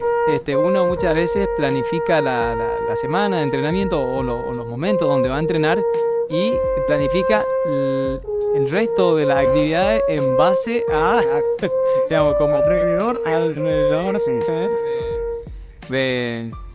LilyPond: \new Staff \with { instrumentName = "horn" } { \time 4/4 \tempo 4 = 124 ais'4 c''4 ais'2~ | ais'1~ | ais'2 c''4 ais'4~ | ais'4 c''2.~ |
c''4 gis'4 ais'4 c''4 | cis''4 c''4 ais'2 | c''4 d''2 ais'4 | c''4 ais'2. | }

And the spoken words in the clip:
este, uno muchas veces planifica la, la, semana de entrenamiento o, o, los momentos donde va a entrenar y planifica el resto de las actividades en base a, digamos, como alrededor, alrededor de,